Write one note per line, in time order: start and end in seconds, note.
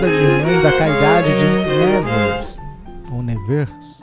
0.00 0.43 C4
0.00 0.40 G#4
0.00 0.45 G#5
0.06 0.25 D#4
0.25 0.40 F4
0.40 0.82 A#3
0.40 0.81 F#4
0.40 0.63 A#4
0.40 0.85 F#5
0.66 0.83 C5
0.82 1.22 G#3
0.82 1.64 C#5
0.82 1.22 F5
0.88 1.24 G#4
1.22 1.65 F#3
1.22 1.64 A#4
1.22 2.03 D#5
1.64 2.02 D#3
1.64 2.02 F#4
1.64 1.85 C5
1.85 2.05 A#4
2.02 2.42 G#3
2.02 2.42 G#4
2.02 2.46 C5
2.02 2.45 F5